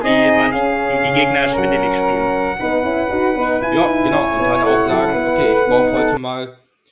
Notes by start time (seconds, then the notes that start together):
0.00 C4 D#4 G#4 D#5
0.51 C#4 F5
1.04 C#3
1.52 F#3 A#4 F#5
2.59 B3 D#4 B4
2.82 C#4 E4
3.09 D#4 F#4
3.35 B3 D#4
3.60 E4 G#5
3.83 D#4
4.11 C#4 C#5
4.39 B3
4.62 A3 F#5
4.88 F#3 A4
5.12 B3 B4
5.41 A3
5.65 B3 D#4
5.95 A4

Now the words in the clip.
die, die, die Gegner schwindelig spielen. Ja, genau. Und halt auch sagen, okay, ich brauche heute mal